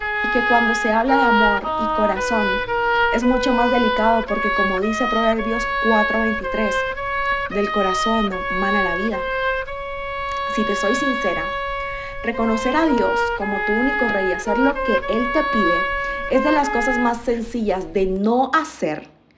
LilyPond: \new Staff \with { instrumentName = "oboe" } { \time 4/4 \tempo 4 = 112 gis'2 ais'4 dis'4 | b'4 ais'4 b'2 | cis''4 dis''4 cis''2 | c''4 cis''4 dis''4. cis''8~ |
cis''4 c''4 cis''2~ | cis''2. c''4 | ais'4 gis'2 ais'8 c''8 | cis''2~ cis''8 c''8 gis'4 | }